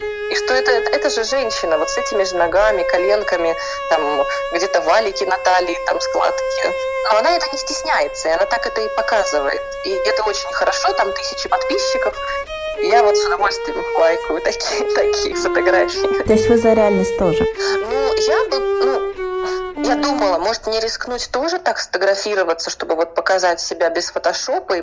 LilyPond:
\new Staff \with { instrumentName = "violin" } { \time 4/4 \tempo 4 = 94 gis'2 cis''2 | c''4 cis''2. | c''1~ | c''4 cis''2~ cis''8 c''8 |
cis''2 c''4 cis''8 dis''8 | gis'4 ais'2 gis'4 | f'4 g'8 a'8 ais'4 a'8 g'8 | a'4 g'4 fis'4 d'4 | }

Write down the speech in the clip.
И что это, это же женщина вот с этими же ногами, коленками, там где-то валики на талии, там складки. Но она это не стесняется, и она так это и показывает. И это очень хорошо, там тысячи подписчиков, я вот с удовольствием лайкаю такие, такие фотографии. То есть вы за реальность тоже? Ну, я бы, ну, я думала, может не рискнуть тоже так сфотографироваться, чтобы вот показать себя без фотошопа и